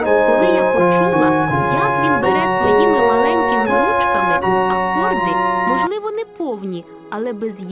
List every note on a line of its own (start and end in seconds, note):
0.00 0.38 G#3
0.00 0.73 D#4
0.00 1.49 C5
0.00 2.23 G#5
0.38 0.75 F#3
0.76 1.11 F3
0.76 1.11 F4
1.11 1.47 D#3
1.11 1.48 F#4
1.49 2.22 C#3
1.49 2.21 F4
1.49 5.87 C#5
2.21 2.60 F#3
2.21 3.67 F#4
2.21 3.66 A#5
2.62 2.97 G#3
2.97 3.68 A#3
3.66 4.41 C#4
3.66 4.42 F4
3.66 4.39 G#5
4.41 5.87 F#3
4.41 5.15 F#4
4.41 5.87 A#5
5.15 5.87 F4